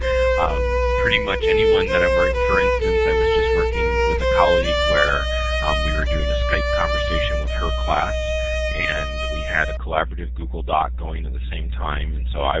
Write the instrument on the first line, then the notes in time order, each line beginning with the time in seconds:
violin
0.01 C5
0.47 B4
1.40 A4
1.86 C5
2.33 B4
2.80 A4
3.71 A#4
4.19 C5
4.63 D5
5.09 D#5
6.05 D5
7.47 D#5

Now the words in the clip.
um, pretty much anyone that I'm working, for instance, I was just working with a colleague where um, we were doing a Skype conversation with her class and we had a collaborative Google Doc going at the same time and so I